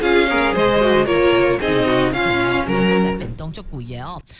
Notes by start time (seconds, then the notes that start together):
0.00 C#4 F4 G#4 F5
0.29 G#4 A#4
0.53 G#3 C5 D#5
0.80 F#4
1.05 A#3 F4 A#4 C#5
1.60 C4 D#4 G#4 D#5
1.86 F#4
2.12 C#4 F4 F5
2.66 F#3 A#4 A#5